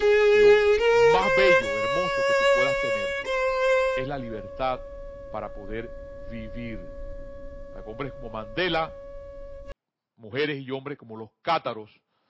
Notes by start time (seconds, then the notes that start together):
0.00 G#4
0.78 A#4
1.21 C5
1.62 C#5
3.25 C5
4.05 C#5